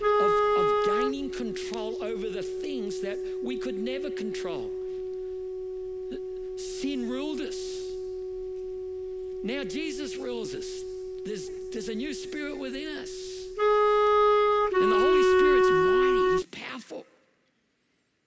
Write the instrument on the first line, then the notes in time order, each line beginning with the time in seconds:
clarinet
0.00 G#4
1.11 F#4
13.56 G#4
14.71 F#4